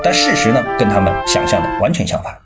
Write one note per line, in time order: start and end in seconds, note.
0.00 0.65 D4
0.00 0.61 A4
0.00 0.90 D5
0.00 0.61 F5
0.63 1.24 E4
0.63 1.23 G4
0.63 1.22 G5
0.94 1.82 C5
1.22 1.52 F4
1.22 1.82 F4
1.22 1.82 A5
1.52 1.81 E4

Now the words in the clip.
但事实呢，跟他们想象的完全相反。